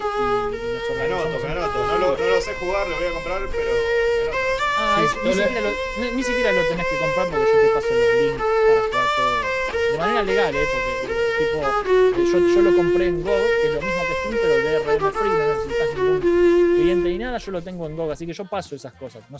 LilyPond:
\new Staff \with { instrumentName = "viola" } { \time 4/4 \tempo 4 = 111 gis'4 ais'2 gis'4 | ais'8 c''2 ais'4. | c''8 d''4 c''2 b'8~ | b'8 c''4 a'4 ais'4 a'8~ |
a'8 d''4 c''8 ais'8 gis'8 ais'8 c''8~ | c''8 ais'4 gis'8 fis'8 f'4.~ | f'8 ais'4 c''4 ais'4 a'16 g'16 | a'4 ais'8 fis'8 f'2 | }